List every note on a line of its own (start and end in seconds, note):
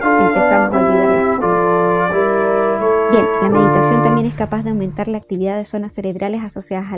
0.00 0.36 D4
0.00 0.34 F4
0.00 0.37 A4
0.00 0.70 F5
0.34 0.71 B3
0.34 0.68 D4
0.34 0.71 D5
0.71 1.41 C4
0.71 1.40 E4
0.71 1.38 G4
0.71 1.41 E5
1.38 2.09 F3
1.38 2.10 F4
1.38 2.08 A4
1.38 2.80 D5
2.09 2.79 G3
2.09 3.51 E4
2.09 2.80 A#4
2.79 3.48 A3
2.79 4.20 A4
2.79 3.49 C#5
3.50 4.19 D3
3.50 4.23 F4
3.50 4.20 D5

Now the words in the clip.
empezamos a olvidar las cosas. Bien, la meditación también es capaz de aumentar la actividad de zonas cerebrales asociadas a